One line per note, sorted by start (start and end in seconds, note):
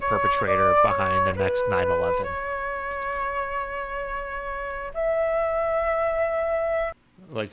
0.00 0.45 C#5
0.46 0.88 D5
0.88 1.33 C#5
1.36 2.23 B4
2.23 4.92 C#5
4.94 6.92 E5